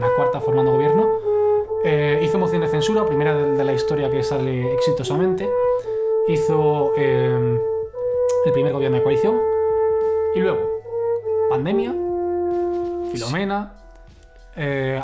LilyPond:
\new Staff \with { instrumentName = "horn" } { \time 4/4 \tempo 4 = 144 b'4 a'2 gis'4 | a'1~ | a'2. b'4 | fis'4 b'4 a'2~ |
a'2. b'4~ | b'4 a'2.~ | a'2 ais'4 a'4 | g'8 f'2.~ f'8 | }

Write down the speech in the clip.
la cuarta formando gobierno. Eh, hizo moción de censura, primera de, de la historia que sale exitosamente. Hizo em, el primer gobierno de coalición. Y luego, pandemia, Filomena. eh,